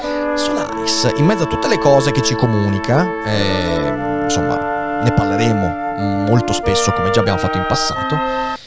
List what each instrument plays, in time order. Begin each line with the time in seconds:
0.00 bassoon B3, clarinet D4, oboe G#4, flute D5
0.66 bassoon A3, clarinet E4, oboe A4, flute C#5
3.29 bassoon F3, clarinet D4, flute D5
3.63 bassoon E3, flute E5
3.96 bassoon D3, flute F5
5.96 bassoon D4
6.31 clarinet F4
6.62 bassoon A#3, clarinet A#4, oboe D5
7.24 bassoon D#4, oboe D#5, flute G5
7.93 bassoon C4, clarinet C5, flute A5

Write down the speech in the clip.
Solaris, in mezzo a tutte le cose che ci comunica, eh, insomma, ne parleremo molto spesso come già abbiamo fatto in passato,